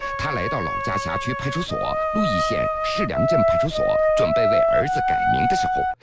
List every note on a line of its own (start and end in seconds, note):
0.00 1.67 C#5
1.67 3.09 D#5
3.11 3.67 E5
3.70 4.25 D#5
4.25 4.81 E5
4.81 5.94 F#5